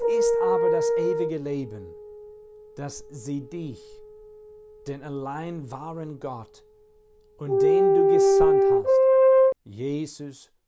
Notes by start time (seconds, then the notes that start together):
0.00 A#4
1.34 G#4
7.47 G4
8.85 C5